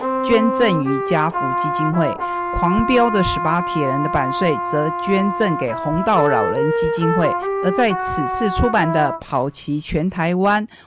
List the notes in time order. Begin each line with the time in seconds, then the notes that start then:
0.00 C4
0.85 G4
1.32 F4
1.93 E4
2.19 F4
5.67 E4
6.14 A4
6.55 A#4
7.00 A4
7.22 F4
7.41 G4
7.89 F#4
8.76 E4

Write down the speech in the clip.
捐赠于家福基金会；《狂飙的十八铁人》的版税，则捐赠给红道老人基金会。而在此次出版的《跑齐全台湾》。”